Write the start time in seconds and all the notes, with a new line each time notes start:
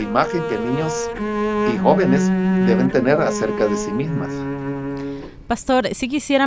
0.00 A#3
1.17 G#3
1.74 F#3
2.91 G#3
4.05 C#3